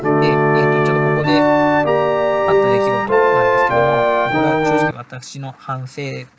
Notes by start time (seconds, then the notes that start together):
0.00 D3 A3 F#4 D5
1.23 D4 F#4 D5 A5
1.84 A#3 G4 A#5
2.48 G3
3.07 A3 F4 C5 A5
3.69 A#3 D5 G5
4.29 D#3 D#4 A#4
4.61 D4